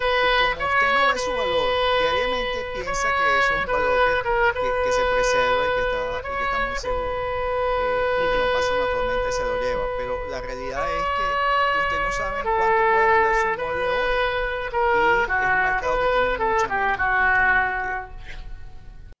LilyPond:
\new Staff \with { instrumentName = "oboe" } { \time 4/4 \tempo 4 = 106 b'4 cis''4 b'2~ | b'4 cis''4. b'4 ais'8 | b'2. cis''4 | b'1~ |
b'2. cis''4~ | cis''2 a'2 | b'2 ais'4 fis'4 | b'4 a'8 g'8 fis'2 | }